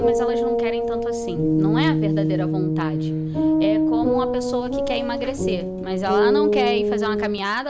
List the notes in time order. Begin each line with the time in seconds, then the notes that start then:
0.00 A#3
1.35 D#3
3.34 D#4
4.03 B3
4.70 C#4
5.39 F#3
6.06 G#3